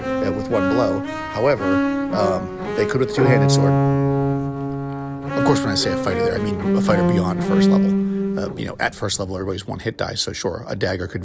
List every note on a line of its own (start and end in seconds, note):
0.00 0.51 C4
0.51 1.04 C#4
1.04 1.57 D#4
1.59 2.10 C#4
2.10 2.63 F#3
2.65 3.18 G#3
3.21 5.28 C#3
5.28 5.81 C#4
5.82 6.09 C4
6.10 6.34 A#3
6.34 6.61 G#3
6.62 6.89 G3
6.89 7.42 F3
7.42 8.48 G3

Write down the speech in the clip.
uh, with one blow. However, um, they could with a two handed sword. Of course, when I say a fighter there, I mean a fighter beyond first level. Uh, you know, at first level, everybody's one hit die, so sure, a dagger could